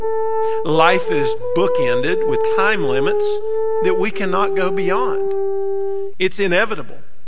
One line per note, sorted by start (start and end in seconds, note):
0.00 0.68 A4
0.71 1.04 B4
1.04 1.38 A4
1.40 2.05 B4
2.05 2.73 A4
2.73 3.40 G#4
3.40 4.08 A4
4.11 6.14 G4